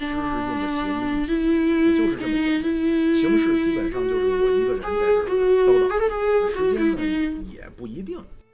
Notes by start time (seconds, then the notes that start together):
0.00 D4
1.28 E4
2.20 D#4
2.62 E4
3.92 F#4
4.83 G#4
5.27 F#4
5.90 G#4
5.99 A4
6.09 G#4
6.55 F#4
6.77 E4
6.97 D#4